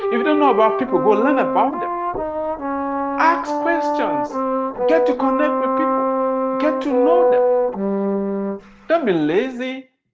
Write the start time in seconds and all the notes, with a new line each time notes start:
0.00 G4
0.86 C4
1.71 F4
2.16 D#4
2.58 C#4
3.44 D4
4.31 C4
4.76 B3
5.17 C4
6.86 B3
7.74 G3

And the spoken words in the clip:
If you don't know about people, go learn about them. Ask questions. Get to connect with people. Get to know them. Don't be lazy